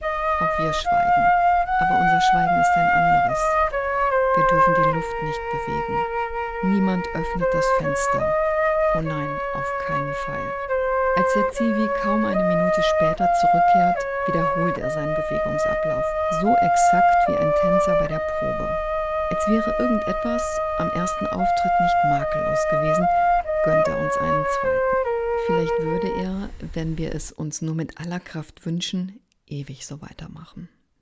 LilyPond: \new Staff \with { instrumentName = "flute" } { \time 4/4 \tempo 4 = 73 dis''4 f''4 fis''4 f''4 | dis''8 cis''8 c''4 ais'2~ | ais'4 c''8 cis''8 dis''4 cis''4~ | cis''4 c''4 cis''4 dis''4 |
f''4 cis''4 dis''2 | f''4 d''4 dis''2~ | dis''2 f''4 dis''4 | f''8 dis''8 cis''4 c''8 ais'4. | }